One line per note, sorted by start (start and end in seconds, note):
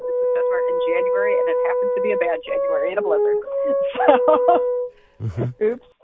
0.00 2.45 B4
2.45 2.93 C#5
2.93 3.42 G#4
3.44 3.93 C#5
3.94 4.92 B4